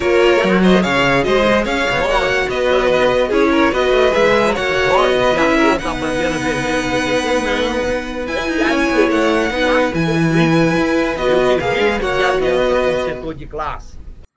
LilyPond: <<
  \new Staff \with { instrumentName = "violin" } { \time 4/4 \tempo 4 = 145 cis''4. dis''8 f''4 dis''4 | f''4 fis''4 dis''2 | cis''4 dis''4 e''4 fis''4 | dis''4 e''4 fis''2~ |
fis''1 | gis''2 fis''2 | gis''2. dis''4 | f''4 fis''4 dis''2 | }
  \new Staff \with { instrumentName = "violin" } { \time 4/4 ais'4. c''8 cis''4 c''4 | cis''2 b'2 | gis'8 ais'8 b'2 cis''4~ | cis''8 b'4 ais'8 b'2~ |
b'1~ | b'4 cis''2 b'4~ | b'1~ | b'4 cis''4 b'2 | }
  \new Staff \with { instrumentName = "viola" } { \time 4/4 f'4 fis'4 gis'2~ | gis'4 fis'2. | e'4 fis'4 gis'4 fis'4~ | fis'4 e'4 dis'2~ |
dis'1 | e'2. dis'4 | e'2. fis'4 | gis'4 fis'2. | }
  \new Staff \with { instrumentName = "cello" } { \time 4/4 ais4 fis4 cis4 gis4 | cis'8 b8 ais4 b2 | cis'4 b8 a8 gis4 ais4 | b4 cis'4 b2~ |
b1 | e'8 dis'8 cis'8 b8 a4 b4 | e2 e'4 b4 | ais8 gis8 ais4 b2 | }
>>